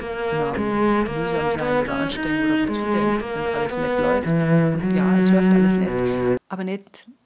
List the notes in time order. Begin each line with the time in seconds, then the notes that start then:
0.00 A#3
0.57 G#3
1.06 A#3
1.59 B3
1.86 C#4
2.15 D#4
2.67 G#3
3.20 A#3
3.69 B3
4.25 E3
4.82 F#3
5.86 B2